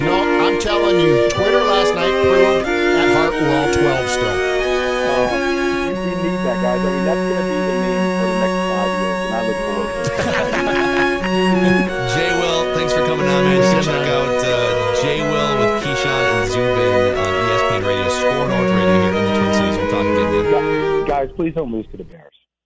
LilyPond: <<
  \new Staff \with { instrumentName = "violin" } { \time 4/4 \tempo 4 = 91 ais'4 d''2 dis''4 | f''4 fis''2 gis''4~ | gis''4 ais''2.~ | ais''1 |
gis''4 ais''8 gis''8 fis''4 dis''4 | cis''4 dis''2 e''4 | fis''4 dis''4 e''4 dis''4 | cis''4 dis''4 b'4 ais'4 | }
  \new Staff \with { instrumentName = "violin" } { \time 4/4 f'4 ais'4 d''4 c''4 | ais'2 dis''2 | cis''1~ | cis''1~ |
cis''2.~ cis''8 b'8~ | b'8 ais'8 b'2. | cis''4 b'4 cis''4 b'4 | ais'2~ ais'8 gis'4 g'8 | }
  \new Staff \with { instrumentName = "viola" } { \time 4/4 d'4 f'4 g'8 gis'8 g'4 | f'4 dis'8 f'8 fis'2 | f'4 fis'2.~ | fis'1 |
f'4 fis'8 f'8 fis'2~ | fis'2. gis'4 | fis'1~ | fis'4 dis'2. | }
  \new Staff \with { instrumentName = "cello" } { \time 4/4 ais2 b4 c'4 | d'4 dis'8 cis'8 b8 ais8 b4 | cis'4 fis2.~ | fis2~ fis8 gis8 ais8 b8 |
cis'4 fis4 ais4 b4 | fis4 b4 ais4 gis4 | ais4 b4 ais4 b4 | fis4 g4 gis4 dis4 | }
>>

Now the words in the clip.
No, I'm telling you, Twitter last night proved at heart we're all 12 still. Uh, you, we need that, guys. I mean, that's going to be the meme for the next five years, and I look forward to it. I mean, Jay Will, thanks for coming on, man. You can check man. out uh, Jay Will with Keyshawn and Zubin on ESPN Radio, SKOR North Radio here in the Twin Cities. We'll talk again, man. guys, please don't lose to the Bears.